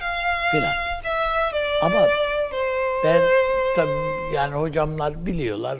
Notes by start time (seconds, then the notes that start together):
0.00 F5
1.04 E5
1.52 D5
2.51 C5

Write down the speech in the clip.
Filan. Ama ben tabii yani hocamlar biliyorlar